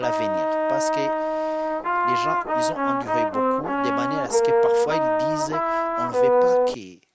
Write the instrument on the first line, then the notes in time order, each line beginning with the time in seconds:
trombone
0.01 D#4
1.84 F4
2.47 D#4
2.75 C#4
3.06 D#4
3.32 C4
3.67 C#4
4.30 A#3
4.88 D#4
5.52 E4
6.11 B3